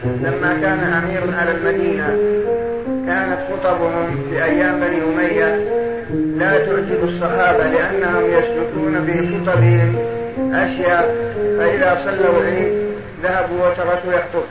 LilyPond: \new Staff \with { instrumentName = "tuba" } { \time 4/4 \tempo 4 = 148 b,8 cis8 dis4 f4 fis4 | g4 gis4 ais4 c'4 | cis'2 cis4 d'4 | dis'4 gis4 ais4 dis4 |
a8 g8 a16 f8. ais8 a16 c'16 cis'8 g8 | a8 ais4 dis4 f4 ais,8~ | ais,8 ais4 c'4 cis'8 ais4 | gis4 cis'4 g4 gis4 | }